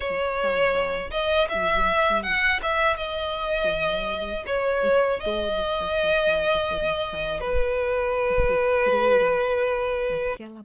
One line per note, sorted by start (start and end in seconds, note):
0.00 1.10 C#5
1.10 1.47 D#5
1.48 2.23 E5
2.23 2.60 F#5
2.62 2.96 E5
2.96 4.44 D#5
4.46 5.20 C#5
5.20 7.40 D#5
7.40 10.36 B4